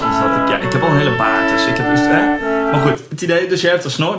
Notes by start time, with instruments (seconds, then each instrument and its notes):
0.00 bassoon A3, clarinet C#4, oboe E4, flute A4
0.27 bassoon G#3, flute B4
0.57 bassoon F#3, clarinet F#4, oboe A4, flute C#5
1.18 bassoon C#4, clarinet E4, flute E5
1.77 clarinet D4, bassoon D4, flute F#5
2.38 bassoon A3, clarinet C#4, flute E5
2.66 oboe G4